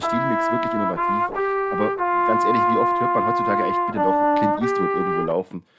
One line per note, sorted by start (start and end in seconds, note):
0.02 0.96 E4
0.96 1.29 F4
1.35 1.98 G4
1.98 3.95 F4
3.95 4.61 D4
4.61 5.27 G4